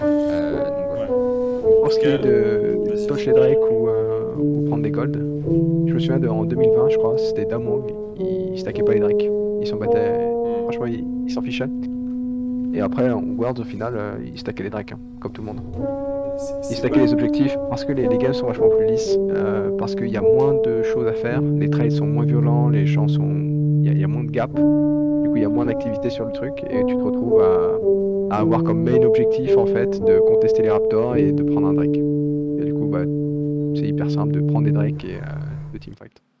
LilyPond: \new Staff \with { instrumentName = "tuba" } { \time 4/4 \tempo 4 = 55 d'8 cis'8 b8 a8 gis4 a4 | d4 e4 a4 gis8 fis8 | gis4 ais4 b2~ | b2~ b8 cis'4 d'8 |
cis'8 b8 a8 g4 a4 d8~ | d2~ d8 d'4 cis'8~ | cis'8 b8 a8 g8 e8 a8 g8 a8~ | a8 d2.~ d8 | }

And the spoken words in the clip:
Euh, donc voilà. Pour ce qui est de touch les Drake ou, euh, ou prendre des gold, je me souviens de, en 2020, je crois, c'était Damwong, il stackait pas les Drake. Il s'en battait, hmm. franchement, il, s'en fichait. Et après, en Worlds, au final, euh, il stackait les Drake, hein, comme tout le monde. Il stacker les objectifs parce que les, les games sont vachement plus lisses, euh, parce qu'il y a moins de choses à faire, les trades sont moins violents, les gens sont. Il y, a moins de gap, du coup il y a moins d'activité sur le truc et tu te retrouves à, avoir comme main objectif en fait de contester les Raptors et de prendre un Drake. Et du coup, bah, c'est hyper simple de prendre des Drake et euh, de teamfight.